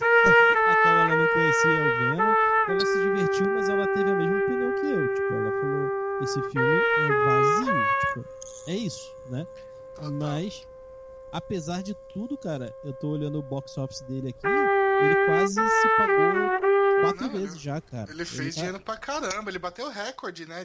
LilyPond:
\new Staff \with { instrumentName = "trumpet" } { \time 4/4 \tempo 4 = 112 ais'4 a'4 ais'2 | a'4 g'2.~ | g'1~ | g'16 ais'4 gis'4 cis''4 c''8.~ |
c''1~ | c''1~ | c''2. g'4~ | g'4 a'4 g'8 fis'8 g'4 | }